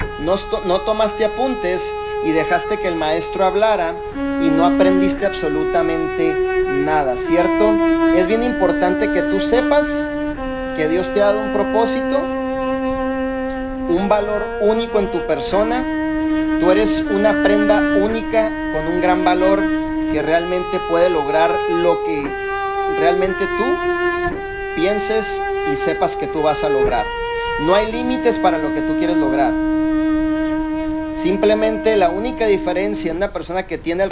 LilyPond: \new Staff \with { instrumentName = "cello" } { \time 4/4 \tempo 4 = 58 gis'1 | cis'4 fis'2 e'4 | d'2 c'2~ | c'4. ais4. dis'4~ |
dis'8 d'4 dis'2 gis'8~ | gis'4. g'4 f'4 g'8~ | g'4. gis'8 ais'4 dis'4~ | dis'1 | }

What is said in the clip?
no, no tomaste apuntes y dejaste que el maestro hablara y no aprendiste absolutamente nada, ¿cierto? Es bien importante que tú sepas que Dios te ha dado un propósito, un valor único en tu persona. Tú eres una prenda única con un gran valor que realmente puede lograr lo que realmente tú pienses y sepas que tú vas a lograr. No hay límites para lo que tú quieres lograr. Simplemente la única diferencia en una persona que tiene el